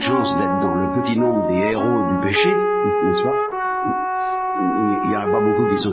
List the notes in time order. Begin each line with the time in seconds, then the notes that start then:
0.00 C#4
1.15 D#4
1.77 C#4
2.33 G#4
3.51 F#4
5.23 G#4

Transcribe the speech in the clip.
chance d'être dans le petit nombre des héros du péché, n'est-ce pas? Il y en a pas beaucoup qui sont